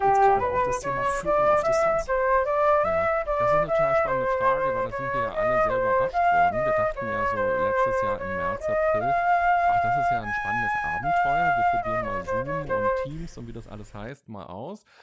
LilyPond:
\new Staff \with { instrumentName = "flute" } { \time 4/4 \tempo 4 = 147 g'4 b'4 cis''4 d''4 | e''4 c''4 d''4 e''4 | d''4 e''4 c''2 | cis''4 dis''4 c''4 f''4 |
dis''4 cis''4 c''2 | cis''4 dis''4 f''2~ | f''4 gis''2 f''4~ | f''4 dis''8 cis''8 c''8 cis''8 c''4 | }